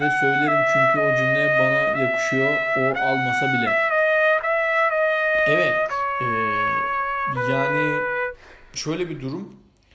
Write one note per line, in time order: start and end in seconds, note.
0.00 0.47 F#5
0.47 0.96 E5
0.96 1.94 D#5
1.94 2.92 E5
2.94 3.66 F#5
3.66 3.90 E5
3.90 4.39 D#5
4.42 4.90 E5
4.90 5.88 D#5
5.89 7.35 C#5
7.35 8.33 B4